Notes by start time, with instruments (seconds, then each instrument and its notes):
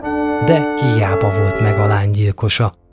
0.00 trombone D4, tuba D4, horn A4, trumpet F#5
1.01 tuba A3, trombone C#4, trumpet E5
1.51 horn G4